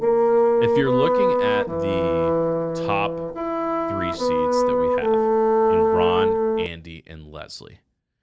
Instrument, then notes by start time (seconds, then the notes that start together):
bassoon
0.00 A#3
0.84 B3
1.66 E3
3.34 E4
4.17 B3
5.00 A3